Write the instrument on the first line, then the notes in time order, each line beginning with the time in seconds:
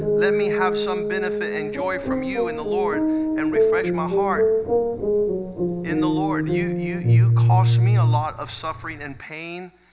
tuba
0.00 G#3
1.74 C#4
2.06 C4
2.35 A#3
2.64 G#3
2.92 D#4
3.53 A3
3.82 F3
4.10 G3
4.35 A3
4.68 A#3
5.01 G#3
5.27 F#3
5.58 F3
5.88 D#3
6.47 F3
7.03 A#2